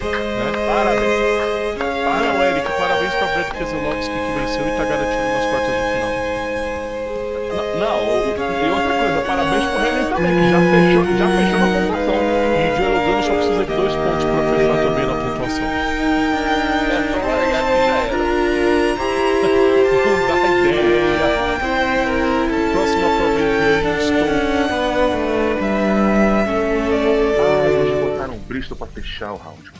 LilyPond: <<
  \new Staff \with { instrumentName = "violin" } { \time 4/4 \tempo 4 = 68 dis''2 f''4 g''4 | gis''1~ | gis''8 dis''4 f''4 fis''4 gis''8~ | gis''8 fis''4 f''2 dis''8~ |
dis''4. g''2 a''8~ | a''8 ais''2 a''4 g''8~ | g''4. a''4 g''8 fis''4~ | fis''4 e''4. d''4. | }
  \new Staff \with { instrumentName = "violin" } { \time 4/4 c''2 cis''2 | c''1~ | c''4. cis''2 b'8~ | b'8 ais'4 b'4 ais'8 gis'8 g'8~ |
g'4. ais'2 c''8~ | c''8 ais'4 c''2 d''8~ | d''8 c''8 ais'8 a'2~ a'8 | b'2 a'2 | }
  \new Staff \with { instrumentName = "viola" } { \time 4/4 gis'2. ais'4 | dis'1 | gis'2~ gis'8 cis'8 dis'8 f'8~ | f'4 dis'4. d'4 ais8~ |
ais4. dis'2~ dis'8~ | dis'8 f'4 g'4. f'4 | e'16 d'16 e'2~ e'8 d'4~ | d'2 cis'4 fis'4 | }
  \new Staff \with { instrumentName = "cello" } { \time 4/4 gis2 cis'4 ais4 | gis1~ | gis4. cis'4 ais4 f8~ | f8 fis4 gis4 ais4 dis8~ |
dis4. dis'4 d'4 c'8~ | c'8 d'4 e'4 f'4 ais8~ | ais8 c'4 cis'4. d'8 cis'8 | b8 a8 g4 a4 d4 | }
>>